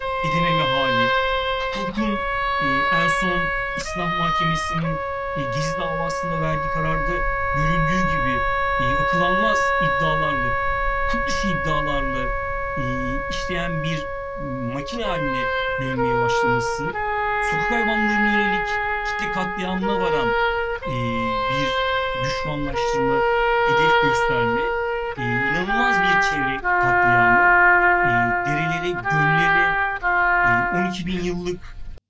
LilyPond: \new Staff \with { instrumentName = "oboe" } { \time 4/4 \tempo 4 = 62 c''2 cis''2 | dis''4 cis''2.~ | cis''1~ | cis''2.~ cis''8 c''8~ |
c''8 ais'4 gis'2~ gis'8~ | gis'8 ais'4 c''2 ais'8~ | ais'2 gis'8 g'4 f'8~ | f'2 g'4 f'4 | }